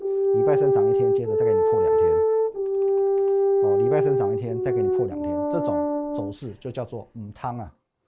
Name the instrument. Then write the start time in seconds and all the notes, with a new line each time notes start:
horn
0.00 G4
1.24 A4
2.54 G4
4.47 F#4
5.10 D4